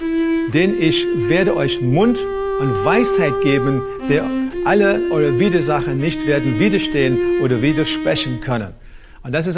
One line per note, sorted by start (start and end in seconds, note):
0.00 0.50 E4
0.53 1.99 F4
1.99 3.99 G4
3.99 4.49 C4
4.52 5.99 F4
5.99 6.98 D#4
6.98 7.48 F4
7.50 8.50 D#4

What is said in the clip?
denn ich werde euch Mund und Weisheit geben, der alle eure Widersacher nicht werden widerstehen oder widersprechen können. Und das ist